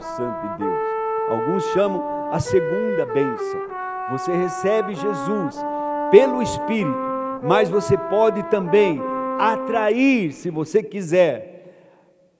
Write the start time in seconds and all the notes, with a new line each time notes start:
0.00 E4
0.60 A4
1.83 D4
2.45 B4
3.08 A4
3.37 G4
3.68 F#4
4.95 C#4
5.54 D4
6.79 C4
7.40 B3
7.70 E4
8.64 D4
8.96 C4